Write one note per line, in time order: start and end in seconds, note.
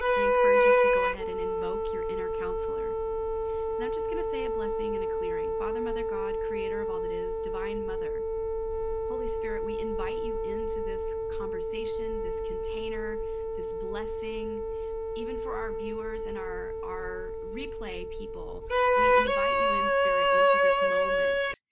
0.00 1.13 B4
1.17 18.70 A4
18.70 19.27 B4
19.27 21.53 C#5